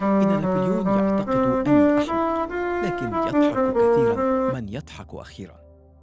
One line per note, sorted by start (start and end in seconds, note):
0.00 0.41 G3
0.41 0.82 F#3
0.84 1.25 G3
1.25 1.65 C4
1.65 2.06 D4
2.06 2.48 E4
2.49 3.11 F4
3.11 3.31 E4
3.31 3.52 D4
3.54 3.73 C4
3.73 4.14 A#3
4.14 4.54 C4